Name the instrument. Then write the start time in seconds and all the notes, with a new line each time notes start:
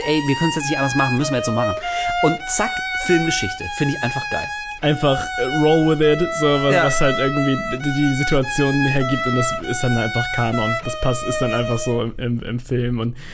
violin
0.00 A#5
0.59 G#5
1.20 D#5
1.82 F5
2.39 F#5
3.59 G#5
4.82 F#5
6.01 E5
7.79 F#5
8.42 G#5
8.99 E5
9.63 F#5
10.51 E5
10.83 D#5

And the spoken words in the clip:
ey, wir können es jetzt nicht anders machen, müssen wir jetzt so machen. Und zack, Filmgeschichte. Finde ich einfach geil einfach äh, roll with it, so was, ja. was halt irgendwie die, die, Situation hergibt und das ist dann einfach Kanon. Das passt, ist dann einfach so im, im, im, Film und